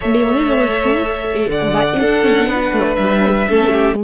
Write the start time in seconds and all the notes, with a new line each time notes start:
0.00 A3 A4 C#5 E5
1.46 D3 D5 F#5
1.98 D4 A4
2.23 C#4
2.46 B3 B4
2.72 A3
2.95 G3 E5
3.48 A3 C#4 A4
3.71 G4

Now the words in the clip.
Mais on est de retour et on va essayer, non on va pas essayer, on